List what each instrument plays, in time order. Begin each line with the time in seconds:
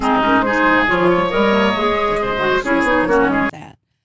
0.00 bassoon G#3, clarinet C4, oboe D#4, flute G#4
0.21 clarinet C#4, flute A#4
0.41 clarinet D#4, oboe G#4, flute C5
0.86 bassoon F3, clarinet F4, flute C#5
1.10 oboe C#5
1.29 bassoon G3, clarinet A#4, flute D#5
1.74 bassoon G#3, clarinet G#4
2.21 oboe C5
2.38 clarinet F#4
2.64 bassoon C#4, clarinet E4, oboe G#4, flute C#5
2.83 bassoon B3, clarinet D#4
3.06 bassoon A#3, clarinet C#4, oboe F#4
3.28 bassoon G#3, oboe G#4